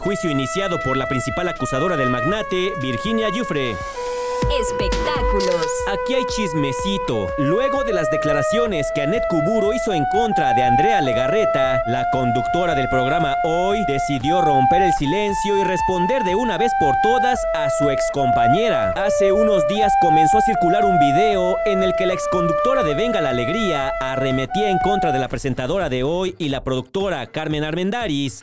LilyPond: \new Staff \with { instrumentName = "flute" } { \time 4/4 \tempo 4 = 76 e''2 dis''4 cis''4~ | cis''4 b'2.~ | b'4 cis''4 dis''4 e''4~ | e''8 fis''8 g''4 e''4 f''4~ |
f''2 g''4 a''4~ | a''4 g''4 e''4 f''8 e''8 | d''4 g''4 f''4 e''4 | d''4 e''2 fis''4 | }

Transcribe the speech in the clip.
juicio iniciado por la principal acusadora del magnate, Virginia Giuffre. Espectáculos. Aquí hay chismecito. Luego de las declaraciones que Annette Kuburo hizo en contra de Andrea Legarreta, la conductora del programa Hoy decidió romper el silencio y responder de una vez por todas a su excompañera. Hace unos días comenzó a circular un video en el que la exconductora de Venga la Alegría arremetía en contra de la presentadora de Hoy y la productora Carmen Armendaris